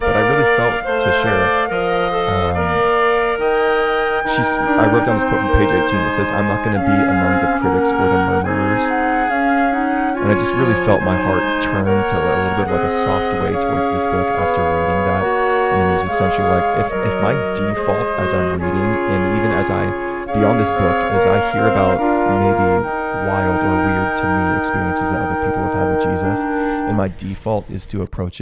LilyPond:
<<
  \new Staff \with { instrumentName = "flute" } { \time 4/4 \tempo 4 = 71 f''1 | g''2. gis''4 | f''4 fis''4 gis''8 fis''8 f''8 fis''8 | gis''2 fis''2 |
f''2 fis''4 f''4 | dis''2 cis''2 | f''2. g''4~ | g''1 | }
  \new Staff \with { instrumentName = "oboe" } { \time 4/4 d''4 c''8 d''8 dis''4 d''4 | dis''4 ais'4 c''2 | gis'4 ais'4 gis'2 | cis''4 c''4 cis''4 dis''4 |
cis''1~ | cis''4 c''4 gis'2 | cis''4. c''8 ais'2~ | ais'1 | }
  \new Staff \with { instrumentName = "clarinet" } { \time 4/4 ais'4 c''4 ais'8 a'8 ais'4~ | ais'4 dis'2. | cis'2 dis'4 cis'8 dis'8 | f'4 dis'4 ais'4 gis'4~ |
gis'2 fis'4 gis'4 | ais'4 gis'8 fis'8 f'2 | gis'4 ais'4 f'4 dis'4~ | dis'2. d'4 | }
  \new Staff \with { instrumentName = "bassoon" } { \time 4/4 ais4 a4 f4 ais4 | dis4 dis'8 d'8 c'8 ais8 gis4 | cis'8 c'8 ais4 c'4 cis'4~ | cis'8 f8 fis8 gis8 ais4 c'4 |
cis'4 b4 ais4 gis4 | fis4 gis4 cis2 | cis'8 c'8 ais8 c'8 d'8 ais8 dis'4~ | dis'2 dis2 | }
>>